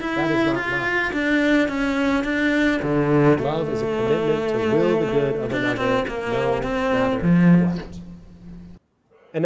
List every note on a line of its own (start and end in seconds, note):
0.00 0.55 E4
0.55 1.11 F4
1.12 1.68 D4
1.68 2.24 C#4
2.24 2.80 D4
2.82 3.38 D3
3.38 5.50 A3
5.52 5.76 D4
5.76 6.05 C4
6.08 6.62 A#3
6.62 7.19 C4
7.21 7.78 F3